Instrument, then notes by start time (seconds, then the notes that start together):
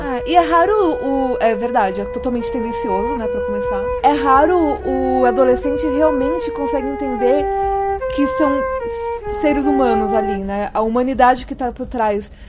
flute
0.00 B4
2.38 A#4
3.20 B4
4.01 A#4
4.38 G#4
4.80 F#4
5.61 B4
6.41 A#4
6.79 G#4
7.18 G4
8.00 C5
8.79 A#4
9.21 G#4
9.61 G4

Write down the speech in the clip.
Ah, e é raro o. É verdade, é totalmente tendencioso, né, pra começar. É raro o adolescente realmente consegue entender que são seres humanos ali, né? A humanidade que tá por trás.